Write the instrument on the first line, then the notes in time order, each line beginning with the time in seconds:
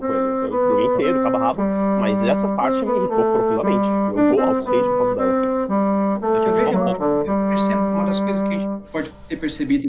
bassoon
0.00 C4
0.50 B3
1.00 C4
1.57 G3
2.60 C4
2.85 B3
3.08 A3
3.62 G3
4.14 D4
4.36 C4
4.65 B3
5.17 C4
5.68 G3
6.21 A3
6.71 F#3
6.98 D3
7.26 G3